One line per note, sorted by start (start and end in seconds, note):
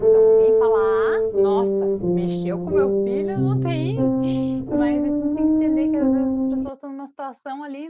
0.00 1.32 A3
1.32 1.98 G3
2.02 2.68 F3
2.69 3.35 G3
3.35 3.96 C3
3.96 4.62 C4
4.70 5.34 D4
5.34 5.99 D#4
5.99 6.66 C4